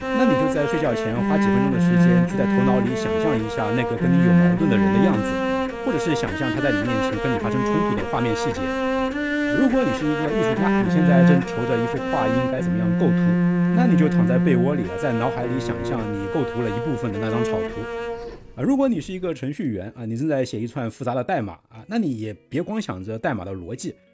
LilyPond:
\new Staff \with { instrumentName = "cello" } { \time 4/4 \tempo 4 = 105 c'4 ais8 a8 g4 f4 | g4 a4 ais4 f4 | g4 c'4 ais4 dis'8 d'8 | c'8 ais8 gis4 ais4 c'4 |
d'4 c'8 ais8 a8 g8 f4 | ais4 c'4 f2~ | f2 ais4 ais,4 | ais2 a4 ais4 | }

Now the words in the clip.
那你就在睡觉前花几分钟的时间，去在头脑里想象一下那个跟你有矛盾的人的样子，或者是想象他在你面前跟你发生冲突的画面细节。啊，如果你是一个艺术家，你现在正愁着一幅画应该怎么样构图，那你就躺在被窝里啊，在脑海里想象你构图了一部分的那张草图。啊，如果你是一个程序员啊，你正在写一串复杂的代码啊，那你也别光想着代码的逻辑，